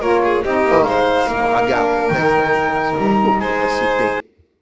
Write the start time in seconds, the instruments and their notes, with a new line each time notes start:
0.00 double bass A#3, saxophone F4, violin A#4, flute C#5
0.23 violin G#4
0.44 double bass C4, saxophone D#4, violin G4, flute D#5
0.64 double bass A#3
0.83 double bass G#3, violin C5, flute F5
1.26 double bass A#3, violin A#4
1.70 saxophone D4
2.08 double bass D#3, saxophone D#4, flute G5
2.97 double bass G3, flute A#5
3.39 double bass G#3, violin C5, flute G#5